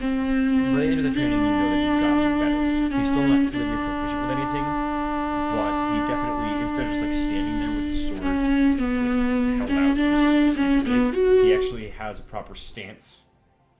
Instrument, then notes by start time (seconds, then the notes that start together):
viola
0.00 C4
1.15 D4
2.91 C#4
3.53 D4
8.21 C#4
8.78 B3
9.68 C#4
9.96 D4
10.56 C#4
10.86 B3
11.13 F#4